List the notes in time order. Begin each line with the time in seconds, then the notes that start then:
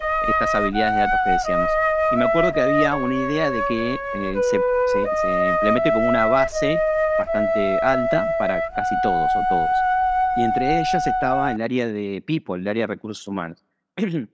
0.00 D#5
0.72 F#5
1.44 D#5
2.16 E5
2.52 D#5
2.89 C#5
4.34 B4
5.04 D#5
5.76 E5
6.52 D#5
7.25 E5
8.68 F#5